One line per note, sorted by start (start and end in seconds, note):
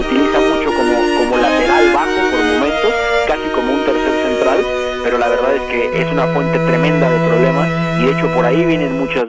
0.00 0.66 D#4
0.00 0.65 G4
0.00 1.32 A#4
0.00 0.65 D#5
0.65 1.30 D4
0.65 1.31 F4
0.65 1.32 A#5
1.30 1.63 C4
1.30 1.64 D#4
1.30 1.64 D#5
1.30 1.97 G#5
1.64 1.97 D4
1.64 1.97 F4
1.64 1.97 F5
1.97 2.63 D#4
1.97 2.31 F#4
1.97 2.31 A#4
1.97 2.63 F#5
2.31 2.64 G#4
2.31 2.97 D#5
2.63 3.29 A#3
2.63 3.30 A#4
2.63 3.27 F5
2.97 3.29 D5
3.27 4.28 D#4
3.27 5.94 F#4
3.27 4.61 A#4
3.27 5.91 D#5
4.31 4.63 C#4
4.61 5.92 B3
4.61 9.21 B4
5.92 9.21 E3
5.92 9.21 G#4
5.92 9.21 E5